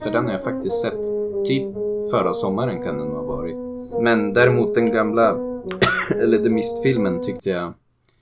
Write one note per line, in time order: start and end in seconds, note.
0.00 0.22 D#4
0.22 0.42 C#4
0.42 0.64 C4
0.68 0.90 A#3
0.90 1.31 G#3
1.31 1.73 G3
1.73 2.17 G#3
2.19 2.58 A#3
2.58 3.89 B3
3.91 4.35 A#3
4.35 4.77 G#3
4.77 5.20 A#3
5.22 5.63 B3
5.63 6.07 F#3
6.08 6.51 G#3
6.51 6.94 A#3
6.95 7.38 B3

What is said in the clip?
För den har jag faktiskt sett typ förra sommaren kan den ha varit. Men däremot den gamla, eller The Mist-filmen tyckte jag.